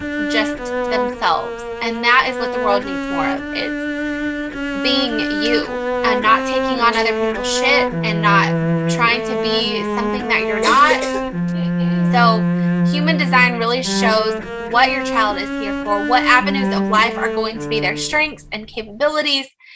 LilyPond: \new Staff \with { instrumentName = "cello" } { \time 4/4 \tempo 4 = 106 d'4 b4 ais2 | b4 cis'4 d'2 | cis'4 d'4 b4 c'4 | a4 b4 e2 |
a4 gis4 a4 c'4 | f1~ | f8 g8 a8 ais8 c'4 cis'4 | d'4 g4 a4 d4 | }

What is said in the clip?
just themselves. And that is what the world needs more of. It's being you and not taking on other people's shit and not trying to be something that you're not. so, human design really shows what your child is here for, what avenues of life are going to be their strengths and capabilities.